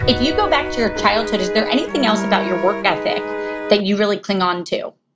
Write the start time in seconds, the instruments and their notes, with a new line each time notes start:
0.00 double bass B3, horn D#4, violin F#4, trumpet B4
0.94 double bass G#3, violin G#4
1.87 double bass G3, horn E4, violin A#4, trumpet C#5
2.82 double bass G#3, horn D#4, violin G#4, trumpet B4